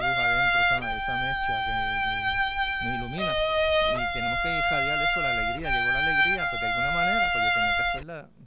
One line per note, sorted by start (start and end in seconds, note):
0.00 0.80 F5
0.81 3.17 G5
3.17 3.97 D#5
3.97 5.57 F5
5.63 6.37 G5
6.37 7.97 F5